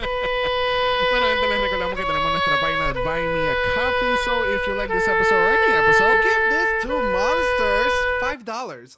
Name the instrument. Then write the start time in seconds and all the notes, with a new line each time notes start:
oboe
0.02 B4
1.95 C#5
2.94 B4
4.89 A4
6.89 B4